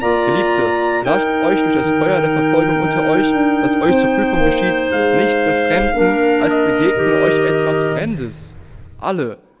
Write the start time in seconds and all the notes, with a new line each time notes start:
0.00 A#3 F4 D5 A#5
1.03 D#4 A#4 G5
1.82 D#3
2.84 D#4
3.33 D4
3.87 C4 C5
4.37 A#3
4.91 G#3 F5
5.93 A#3 D4 A#4
6.49 D#5
6.95 D#3 G4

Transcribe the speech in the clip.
Geliebte, lasst euch durch das Feuer der Verfolgung unter euch, das euch zur Prüfung geschieht, nicht befremden, als begegne euch etwas Fremdes. Alle,